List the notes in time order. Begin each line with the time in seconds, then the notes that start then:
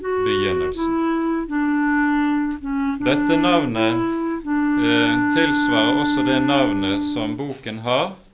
0.00 F#4
0.73 E4
1.47 D4
2.60 C#4
2.97 D4
3.70 E4
4.42 D4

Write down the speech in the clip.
begynnelsen. Dette navnet eh, tilsvarer også det navnet som boken har